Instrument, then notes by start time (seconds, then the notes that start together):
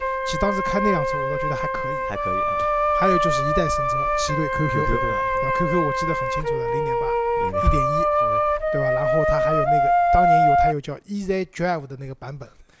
flute
0.00 C5
2.13 D5
4.28 C5
6.43 A#4
7.52 D5
8.59 D#5
9.65 F5